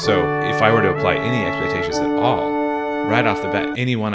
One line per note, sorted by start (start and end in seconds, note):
0.00 0.96 D3
0.00 0.95 F#4
0.00 3.75 A4
0.00 0.95 D5
0.95 1.90 A3
0.95 1.88 C#4
0.95 1.88 E5
1.88 3.75 D4
1.88 3.75 F#5